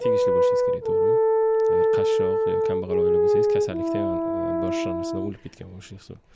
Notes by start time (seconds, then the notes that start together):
0.00 B4
0.82 A4
2.87 G#4
3.69 E4